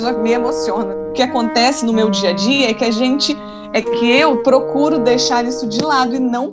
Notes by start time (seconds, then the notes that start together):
0.00 D#3
1.25 D#4
1.91 G3
2.54 G#3
3.83 A#3
4.45 D#3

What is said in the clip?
já me emociono. O que acontece no meu dia a dia é que a gente é que eu procuro deixar isso de lado e não